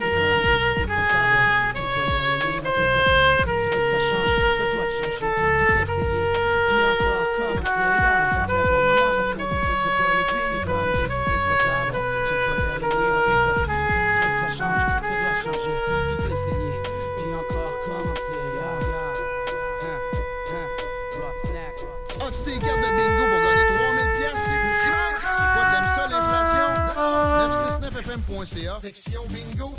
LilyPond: \new Staff \with { instrumentName = "oboe" } { \time 4/4 \tempo 4 = 69 ais'4 gis'4 cis''4 c''4 | ais'2 a'8. ais'4~ ais'16~ | ais'8. fis'4 b'4 cis''4~ cis''16~ | cis''16 b'8 cis''4 b'4 ais'4 gis'16~ |
gis'8. fis'8 gis'8 ais'4 b'4~ b'16~ | b'1~ | b'2 a'2 | gis'4 fis'4 e'4 d'4 | }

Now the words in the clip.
C'est comme décider de pas savoir, de pas lire les livres en tes cas. Si tu veux que ça change, te dois de changer, tout essayer. Puis encore commencer, yeah On perd plein bon moment parce qu'on décide de pas les vivre. C'est comme décider de pas savoir, de pas lire les livres en tes cas. Si tu veux que ça change, te dois de changer, tout essayer. Puis encore commencer, yeah, yeah. Hein, hein, As-tu des cartes de bingo pour gagner 3000 pièces et plus? C'est quoi, t'aimes ça, l'inflation? Non! 969fm.ca, section bingo.